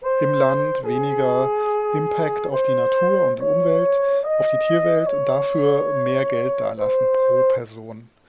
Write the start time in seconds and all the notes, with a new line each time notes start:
0.02 C5
0.83 G#4
2.52 C5
3.39 C#5
4.23 D#5
5.05 C#5
6.77 C5